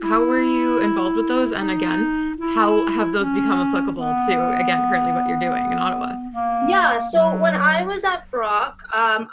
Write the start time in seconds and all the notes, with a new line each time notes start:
0.00 E4
1.56 D#4
2.38 E4
3.18 C#4
3.96 B3
6.32 A#3
7.11 F#3